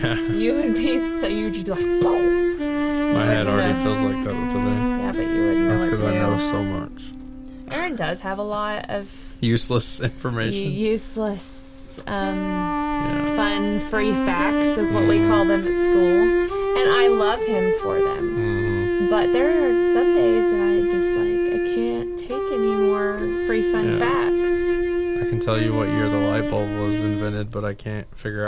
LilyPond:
\new Staff \with { instrumentName = "viola" } { \time 4/4 \tempo 4 = 70 e'2 f'4 d'4 | c'4 b4 e'4 d'4 | c'1~ | c'2~ c'16 d'4.~ d'16~ |
d'16 c'8 d'8 e'4 f'4 g'8.~ | g'16 a'8 g'8 f'2~ f'8.~ | f'2 g'4 f'4~ | f'4.~ f'16 dis'16 d'4 dis'4 | }